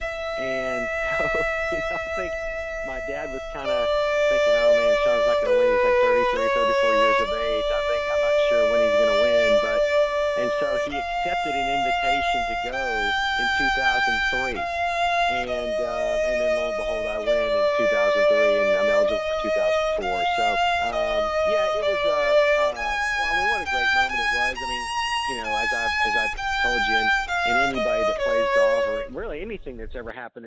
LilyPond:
\new Staff \with { instrumentName = "violin" } { \time 4/4 \tempo 4 = 66 e''1 | d''2 b'4 cis''4 | d''1 | f''2 g''2 |
f''4 dis''2 d''4~ | d''4 dis''4 f''4 dis''4 | d''4 gis''4 g''8 gis''8 ais''4 | gis''4 g''4 f''8 dis''8 cis''4 | }